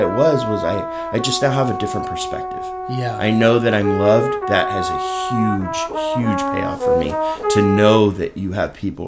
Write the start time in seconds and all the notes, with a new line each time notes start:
0.00 E4
1.17 F#4
3.82 G#4
4.41 F#4
5.60 E4
5.93 D#4
6.22 C#4
6.78 B3
7.08 D#4
7.43 G#4